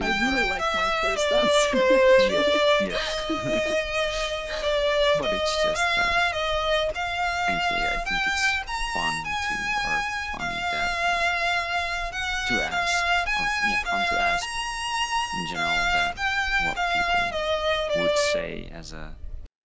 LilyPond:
\new Staff \with { instrumentName = "violin" } { \time 4/4 \tempo 4 = 104 g''4 e''4 d''4 c''4 | d''4 dis''2. | d''4 dis''4 f''4 dis''4 | f''2 g''4 ais''4 |
gis''2 f''2~ | f''4 fis''4 f''4 gis''4 | f''4 ais''2 f''4 | g''4 f''4 dis''4 d''4 | }